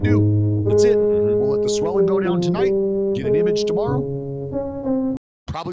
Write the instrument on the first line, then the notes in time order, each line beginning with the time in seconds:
tuba
0.00 G#2
0.64 G#3
1.93 G3
2.24 F3
2.56 G3
3.22 G#3
3.87 C#3
4.51 C#4
4.83 C4